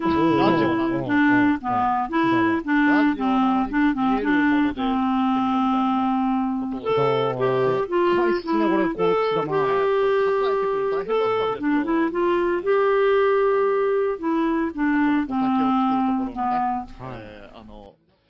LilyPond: \new Staff \with { instrumentName = "clarinet" } { \time 4/4 \tempo 4 = 114 e'2 d'4 b4 | e'4 d'4 c'4 d'8 c'8 | d'4 c'2.~ | c'4 a'4 g'4 f'4 |
e'4 a'4 g'2~ | g'4 a'4 d'8 e'8 f'4 | g'2. e'4 | d'4 c'2 b4 | }